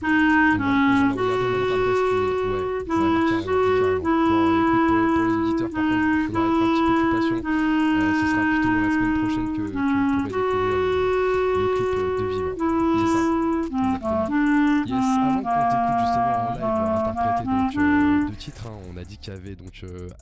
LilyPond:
\new Staff \with { instrumentName = "clarinet" } { \time 4/4 \tempo 4 = 105 dis'4 cis'4 fis'2~ | fis'4 e'4 fis'4 e'4~ | e'2 dis'4 e'4~ | e'4 dis'2.~ |
dis'4 cis'4 fis'2~ | fis'2 e'2 | c'8 a8 d'4 c'4 ais4~ | ais4 a4 ais8 c'8 d'4 | }